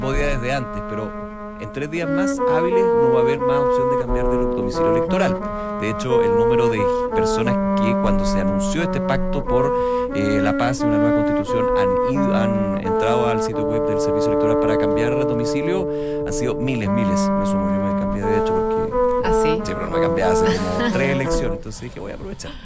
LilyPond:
\new Staff \with { instrumentName = "bassoon" } { \time 4/4 \tempo 4 = 89 gis2. cis'8 b8 | ais4 b4 b,4 e8 fis8 | gis4 ais4 b8 a8 g4~ | g4 fis4 b4 cis'4 |
d'4 b4 g4 a4 | d1~ | d4 g2 a4 | b8 a8 gis8 e8 a8 gis8 fis8 e8 | }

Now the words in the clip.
podía desde antes, pero en tres días más hábiles no va a haber más opción de cambiar de domicilio electoral. De hecho, el número de personas que cuando se anunció este pacto por eh, la paz y una nueva constitución han, ido, han entrado al sitio web del servicio electoral para cambiar de domicilio han sido miles, miles. Me sumo, yo me cambié de hecho porque... Ah, sí. Sí, pero no me cambié hace como tres elecciones, entonces dije voy a aprovechar.